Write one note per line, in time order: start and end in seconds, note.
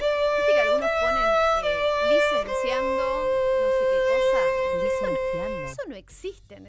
0.00 0.81 D5
0.81 1.62 E5
1.62 2.44 D5
2.47 5.73 C5